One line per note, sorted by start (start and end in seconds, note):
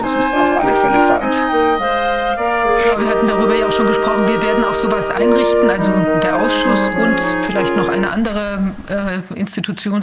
0.00 0.31 C4
0.00 0.29 D#4
0.00 0.61 C5
0.00 0.59 G#5
0.31 0.58 D4
0.31 0.62 F4
0.58 0.88 D#4
0.58 0.91 G4
0.58 1.20 A#4
0.58 1.18 G5
0.90 1.19 D4
0.90 1.18 F4
1.18 1.50 C4
1.18 1.77 D#4
1.18 2.36 D#5
1.18 1.49 G#5
1.49 1.78 A#3
1.49 1.78 G5
1.78 2.36 G#3
1.78 2.38 C5
1.78 2.95 F5
2.36 2.95 A#3
2.36 2.65 A#4
2.36 2.95 D5
2.65 2.80 G#4
2.81 2.95 A#4
2.95 5.15 D#3
2.95 5.16 G4
2.95 6.34 A#4
2.95 5.16 D#5
5.15 5.74 A#3
5.15 5.75 F4
5.15 5.76 D5
5.76 6.03 G3
5.76 6.93 D#4
5.76 6.32 D#5
6.03 6.32 D#3
6.32 6.61 G#3
6.32 8.11 G#4
6.32 6.91 C5
6.65 6.91 G3
6.91 7.50 F3
6.91 7.20 C#4
6.91 7.50 C#5
7.20 7.49 D#4
7.50 8.09 C#3
7.50 8.11 F4
7.50 8.12 A#4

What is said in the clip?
Das ist auf alle Fälle falsch. Ganz genau, wir hatten darüber ja auch schon gesprochen. Wir werden auch sowas einrichten, also der Ausschuss und vielleicht noch eine andere äh, Institution,